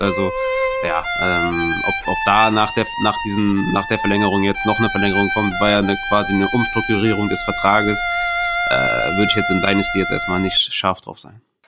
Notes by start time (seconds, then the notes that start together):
0.02 C5
1.03 F5
1.51 G5
2.04 A5
2.52 A#5
3.55 A5
4.54 G5
5.51 F5
5.81 G5
7.04 F5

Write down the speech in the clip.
Also ja, ähm, ob, ob da nach der nach diesem nach der Verlängerung jetzt noch eine Verlängerung kommt, war ja eine, quasi eine Umstrukturierung des Vertrages, äh, würde ich jetzt in Dynasty jetzt erstmal nicht scharf drauf sein.